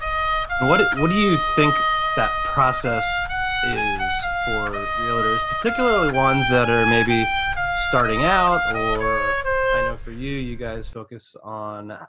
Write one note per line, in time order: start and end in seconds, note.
0.00 0.47 D#5
0.49 0.96 F5
0.96 2.83 D#5
2.83 3.28 F5
3.28 3.75 F#5
3.75 3.98 G#5
3.98 4.22 F#5
4.22 4.69 F5
4.72 5.65 D#5
5.65 6.12 F5
6.13 6.60 G5
6.62 7.08 G#5
7.08 7.55 G5
7.55 8.03 F5
8.03 8.50 D#5
8.50 8.74 F5
8.74 8.97 D#5
8.99 9.44 C#5
9.44 9.91 C5